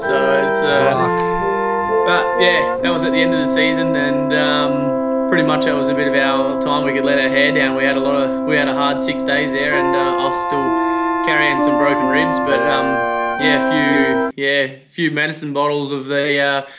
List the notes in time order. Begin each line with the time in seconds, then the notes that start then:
0.00 G3 E4 A#4 G5
0.93 F3 F4 A4 A5
1.39 G3 A#4
1.87 A3 C5
2.33 A#3
2.78 C4 E4 G5
9.69 F4 A5
10.62 E4
11.55 D4 D5
12.01 C4
12.48 A#3 G5
13.39 C4 E4 C5
13.86 A#4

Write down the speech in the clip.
So it's uh, Rock. But yeah, that was at the end of the season, and um, pretty much that was a bit of our time. We could let our hair down. We had a lot of we had a hard six days there, and uh, I was still carrying some broken ribs, but um. Yeah, a few yeah, few medicine bottles of the uh,